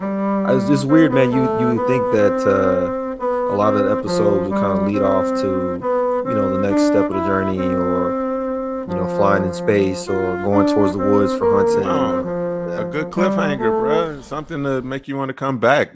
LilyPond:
\new Staff \with { instrumentName = "bassoon" } { \time 4/4 \tempo 4 = 137 g2 c'8 b8 a4 | b4 c'2~ c'16 b8.~ | b16 c'4 f4 g4 c'8.~ | c'4~ c'16 b4 c'4 d'8.~ |
d'16 e'4 c'2~ c'8.~ | c'16 f2~ f8. f'4 | d'4 c'4 ais4 c'4 | f2 g4 a4 | }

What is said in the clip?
I was just weird, man. You you would think that uh a lot of the episodes would kind of lead off to you know the next step of the journey or you know flying in space or going towards the woods for hunting or a good cliffhanger, bro. Something to make you want to come back.